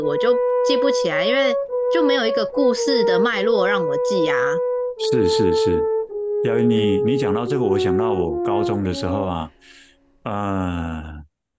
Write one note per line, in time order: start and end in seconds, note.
0.00 1.10 B4
1.10 1.65 C#5
1.68 2.20 B4
2.20 2.48 C#5
2.52 2.75 B4
2.75 3.31 A#4
3.33 4.97 B4
4.97 6.07 A4
6.09 7.43 G#4
7.43 8.25 F#4
8.25 8.80 F4
8.81 9.36 C#4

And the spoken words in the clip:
我就记不起来，因为就没有一个故事的脉络让我记啊。是是是，雅韵，你你讲到这个，我想到我高中的时候啊，呃，